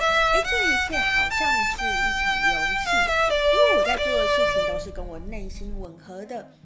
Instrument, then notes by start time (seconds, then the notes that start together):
violin
0.00 E5
0.44 F#5
0.92 G5
1.30 A5
1.78 G5
2.86 F5
3.07 E5
3.29 D5
3.85 F5
3.97 D5